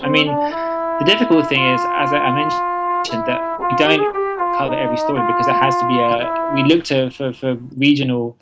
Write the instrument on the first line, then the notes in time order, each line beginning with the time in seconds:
trombone
0.00 C4
0.25 D4
0.50 E4
1.54 F4
3.08 E4
3.61 F4
3.85 G4
3.97 G#4
4.13 G4
4.38 F4
4.67 D#4
5.15 F4
6.19 E4